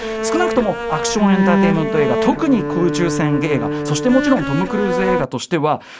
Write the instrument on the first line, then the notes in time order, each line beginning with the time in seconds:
cello
0.00 A3
0.60 A#3
1.18 G3
1.75 A3
2.35 D3
4.09 D4
4.40 C#4
4.66 B3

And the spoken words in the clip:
少なくともアクションエンターテインメント映画特に空中戦映画そしてもちろんトム・クルーズ映画としては